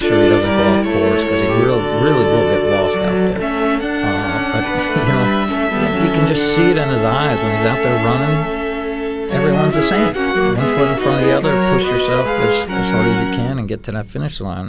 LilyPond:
<<
  \new Staff \with { instrumentName = "violin" } { \time 4/4 \tempo 4 = 142 d''2 cis''2 | d''1 | e''4 fis''2. | e''2. fis''4 |
e''1~ | e''2 cis''8 dis''8 e''4 | fis''4 e''4 dis''4 cis''4 | dis''4 f''4 fis''2 | }
  \new Staff \with { instrumentName = "violin" } { \time 4/4 a'4 ais'4 a'2~ | a'1~ | a'2. b'4~ | b'4 a'2.~ |
a'1~ | a'2. gis'4 | fis'4 gis'4 fis'8 gis'8 ais'4 | b'2 ais'2 | }
  \new Staff \with { instrumentName = "viola" } { \time 4/4 f'4 e'2~ e'8 g'8 | fis'1 | cis'4 d'2.~ | d'4 cis'8 b8 cis'4 d'4 |
cis'1~ | cis'2 fis'4 e'8 dis'8 | cis'8 ais8 b8 cis'8 dis'8 e'8 fis'4~ | fis'4 gis'4 cis'2 | }
  \new Staff \with { instrumentName = "cello" } { \time 4/4 d'4 g4 a4 a,4 | d2. fis4 | a4 d'4 cis'4 b8 a8 | g4 a8 g8 fis8 e8 d4 |
a1~ | a2 fis4 cis'8 b8 | ais8 fis8 gis8 ais8 b4 fis4 | b8 ais8 gis4 fis2 | }
>>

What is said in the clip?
sure he doesn't go off course because he real, really will get lost out there. Uh, but you know, you know, you can just see it in his eyes when he's out there running. Everyone's the same. One foot in front of the other. Push yourself as as hard as you can and get to that finish line.